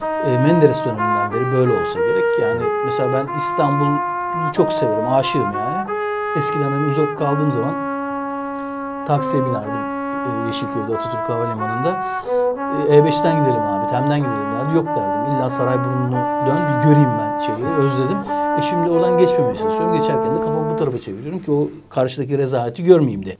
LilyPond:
\new Staff \with { instrumentName = "trombone" } { \time 4/4 \tempo 4 = 92 dis'4. f'8 g'8 gis'8 ais'4 | gis'4 f'2 dis'4 | f'8 fis'8 gis'2 cis'4~ | cis'2 c'8. cis'4~ cis'16~ |
cis'8. e'4 fis'4 b8 cis'8 d'16~ | d'4.~ d'16 cis'4 d'4 cis'16~ | cis'8. d'2~ d'16 cis'4 | d'4 b4 a2 | }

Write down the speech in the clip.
e, Menderes döneminden beri böyle olsa gerek. Yani mesela ben İstanbul'u çok severim, aşığım yani. Eskiden hani uzak kaldığım zaman taksiye binerdim e, Yeşilköy'de Atatürk Havalimanı'nda. E5'ten gidelim abi, Tem'den gidelim derdi. Yok derdim. İlla Sarayburnu'nu dön bir göreyim ben şehri. Özledim. E şimdi oradan geçmemeye çalışıyorum. Geçerken de kafamı bu tarafa çeviriyorum ki o karşıdaki rezaleti görmeyeyim de.